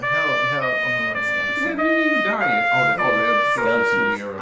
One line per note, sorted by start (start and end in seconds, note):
0.02 0.61 D5
0.61 1.14 D#5
1.14 1.73 D5
1.77 2.37 D#5
2.40 2.97 F5
2.97 3.57 D5
3.57 4.16 A#4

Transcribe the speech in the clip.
Help! Help! I'm Yeah, gonna that's run away. What the hell do you mean you dying? Oh, the oh the, the skeleton Skeletons. shooting arrows.